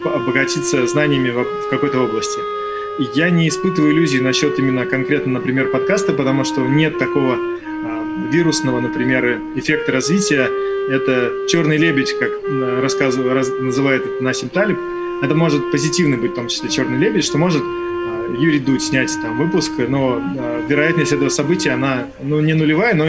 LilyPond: \new Staff \with { instrumentName = "clarinet" } { \time 4/4 \tempo 4 = 87 f'2 gis'2~ | gis'4 fis'2. | g'4 dis'4 f'4 dis'4~ | dis'2 ais'8 gis'8 g'4~ |
g'4 gis'4 g'2~ | g'4 f'2. | dis'4 f'2 dis'4~ | dis'4 cis'8 dis'8 f'4 dis'8. cis'16 | }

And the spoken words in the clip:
обогатиться знаниями в какой-то области. Я не испытываю иллюзий насчет именно конкретно, например, подкаста, потому что нет такого а, вирусного, например, эффекта развития. Это черный лебедь, как э, раз, называет это Насим Талиб. Это может позитивно быть, в том числе черный лебедь, что может Юрий Дудь снять там выпуск, но вероятность этого события, она ну, не нулевая, но